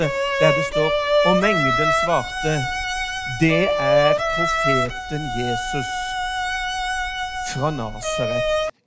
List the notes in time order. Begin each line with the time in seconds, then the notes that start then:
0.01 C#5
0.72 D5
1.41 E5
2.09 F#5
3.49 D5
4.18 E5
4.89 F#5
8.02 D#5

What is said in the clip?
det, der det står Og mengden svarte, det er profeten Jesus fra Nasaret